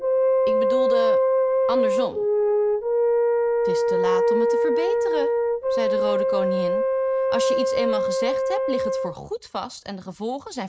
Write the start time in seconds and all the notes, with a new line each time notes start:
0.00 C5
2.12 G#4
2.81 A#4
5.62 C5